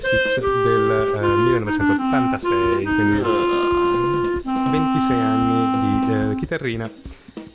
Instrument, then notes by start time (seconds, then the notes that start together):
clarinet
0.03 C5
0.40 G4
1.20 F4
1.63 D#4
1.78 D4
1.97 C4
2.42 F4
2.82 D#4
3.21 F4
4.44 C4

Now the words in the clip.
6 del eh, 1986, quindi Eh, 26 anni di eh, chitarrina.